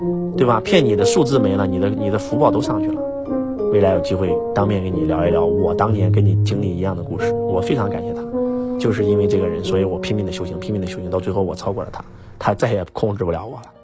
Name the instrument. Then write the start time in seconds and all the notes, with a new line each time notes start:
tuba
0.00 F3
0.34 F#3
0.65 G#3
0.98 A#3
1.33 C4
1.97 C#4
2.29 D4
2.63 D#4
2.94 C#4
3.29 C4
3.57 G#3
3.92 C#4
4.26 A#3
4.59 F#3
4.92 D#3
5.23 G#3
5.88 G#2
6.53 C#3
7.18 A#3
8.32 B3
8.96 G#3
9.65 F#3